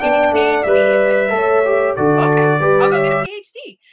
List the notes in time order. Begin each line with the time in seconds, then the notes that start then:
0.00 B3 D4 D5 G5
0.31 A3 F#5
0.63 G3 B4 E5
1.29 A3 A4 C#5
1.65 G4
1.96 D3 F#4 A4 D5
2.59 G3 G4 B4
2.92 C#5 E5